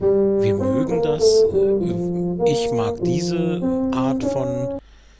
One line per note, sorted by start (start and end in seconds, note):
0.00 0.59 G3
0.59 0.89 C4
0.90 1.18 A#3
1.18 1.48 A3
1.52 1.79 G3
1.79 2.38 F3
2.38 2.98 A#3
3.01 3.61 F3
3.61 4.21 C4
4.22 4.79 C#4